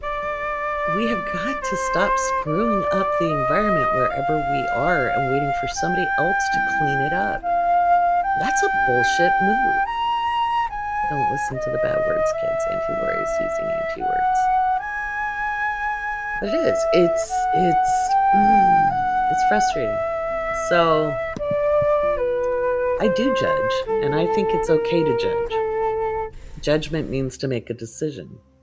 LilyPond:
\new Staff \with { instrumentName = "flute" } { \time 4/4 \tempo 4 = 73 d''2 c''4 d''4 | dis''4 f''2 g''4~ | g''4 f''4 g''2 | ais''4 gis''4 dis''4 e''4~ |
e''4 fis''4 gis''2 | e''4 fis''4 g''4 fis''4 | e''2 d''4 b'4 | c''4 a'4 ais'4 a'4 | }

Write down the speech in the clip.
We have got to stop screwing up the environment wherever we are and waiting for somebody else to clean it up. That's a bullshit move. Don't listen to the bad words, kids. Auntie Laurie is using anti words but it is. It's it's mm, it's frustrating. So i do judge and i think it's okay to judge. Judgment means to make a decision.